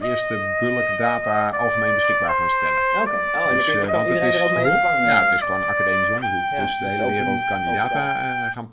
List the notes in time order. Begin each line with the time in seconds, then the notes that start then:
0.00 D#5
1.52 D5
2.28 C5
3.06 D5
3.87 D#5
4.64 F5
5.41 D5
6.21 G5